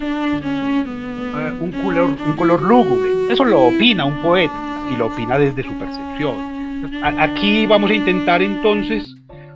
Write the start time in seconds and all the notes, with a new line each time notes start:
0.00 D4
0.42 C#4
0.85 B3
1.72 C#4
2.18 D4
2.37 E4
2.58 F#4
3.45 E4
3.87 D4
5.63 C#4
6.91 D4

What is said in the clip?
eh, un, color, un color lúgubre. Eso lo opina un poeta y lo opina desde su percepción. Aquí vamos a intentar entonces,